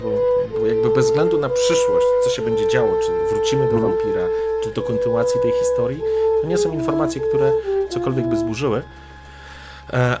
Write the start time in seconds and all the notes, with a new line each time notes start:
0.00 B4
0.50 A4
1.45 B4
2.37 A4
4.76 B4
5.98 A4
6.46 G#4
6.68 E4
7.17 A4
7.63 G4
7.91 F4
8.11 E4